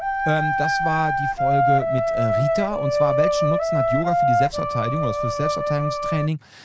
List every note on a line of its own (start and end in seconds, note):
0.00 1.34 G5
1.37 1.79 F5
1.79 2.68 E5
2.70 3.59 D5
3.59 4.03 E5
4.04 4.49 F5
4.52 6.28 D5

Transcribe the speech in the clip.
Ähm, das war die Folge mit äh, Rita und zwar welchen Nutzen hat Yoga für die Selbstverteidigung oder für das Selbstverteidigungstraining?